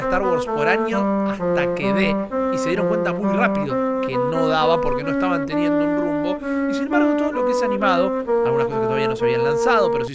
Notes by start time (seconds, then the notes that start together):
0.00 C4
0.21 B3
0.46 A3
0.90 G3
1.38 F3
1.80 G3
2.30 C4
2.74 F3
3.21 G3
3.67 C4
4.11 B3
4.32 C4
4.58 B3
5.00 C#4
5.50 D4
6.40 C#4
6.89 D4
7.32 B3
7.79 C4
8.26 A#3
8.69 A3
9.19 A#3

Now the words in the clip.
de Star Wars por año hasta que dé, y se dieron cuenta muy rápido que no daba porque no estaban teniendo un rumbo, y sin embargo todo lo que es animado, algunas cosas que todavía no se habían lanzado, pero sí